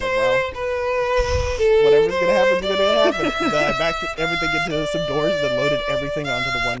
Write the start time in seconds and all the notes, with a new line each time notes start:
0.00 C5
0.54 B4
1.57 A4
2.09 C5
2.62 D5
3.11 E5
4.17 F5
4.70 D5
6.23 F5